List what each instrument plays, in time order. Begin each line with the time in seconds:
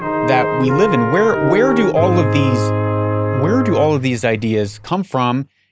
0.00 tuba D#3, trombone D#4, horn G#4, trumpet C5
0.66 tuba C#3, trombone F4, trumpet A#4
1.28 tuba D#3, trombone D#4, horn G4
1.61 trombone C#4
1.95 tuba G#2, trombone C4, horn D#4, trumpet G#4